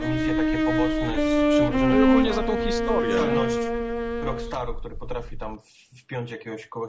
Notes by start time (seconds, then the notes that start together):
0.00 D#4
1.15 D4
1.71 C4
2.27 A#3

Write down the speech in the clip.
misje takie poboczne z przymrużeniem No i ogólnie oka, za tą historię, nie? Specjalność Rockstaru, który potrafi tam w- wpiąć jakiegoś